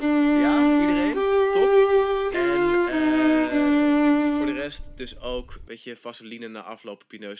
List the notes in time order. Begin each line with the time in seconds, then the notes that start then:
0.00 D4
1.14 G4
2.34 F4
2.91 D#4
3.50 D4